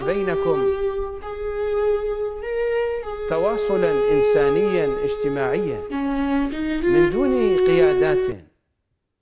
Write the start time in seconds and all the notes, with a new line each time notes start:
0.00 G4
1.21 G#4
2.42 A#4
3.02 G#4
5.90 C#4
6.52 D#4
6.82 F4
7.11 F#4